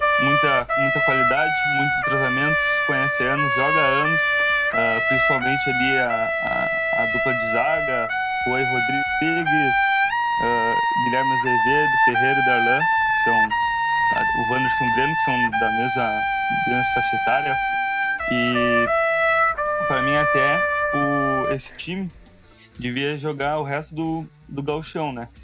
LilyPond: \new Staff \with { instrumentName = "trumpet" } { \time 4/4 \tempo 4 = 89 d''4 e''4 fis''4 d''4~ | d''4 cis''4 d''4 e''4 | fis''4 e''2. | fis''2 g''4 ais''4~ |
ais''4 a''4 g''4 a''4 | ais''4 a''2 g''4~ | g''2. e''8 d''8 | e''4 d''2. | }